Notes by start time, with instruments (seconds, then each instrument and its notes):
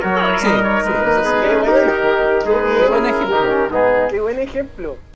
0.00 bassoon F#3, trombone F#4, trumpet A#4, oboe C#5
0.21 trombone E4
0.40 bassoon G3, trombone D#4, oboe D#5
0.63 oboe C#5
0.84 bassoon G#3, oboe B4
1.03 bassoon A#3
1.23 bassoon B3, trumpet G#4
1.45 bassoon C#4
1.64 bassoon D#4, trumpet G4, oboe A#4
2.02 bassoon D#3
2.44 bassoon G#3, trumpet G#4, oboe B4
2.86 bassoon C#3, trombone E4, oboe A#4
3.31 bassoon D#3, trombone D#4, trumpet G4
3.48 trombone C#4
3.69 bassoon G#2, trombone B3, trumpet D#4, oboe G#4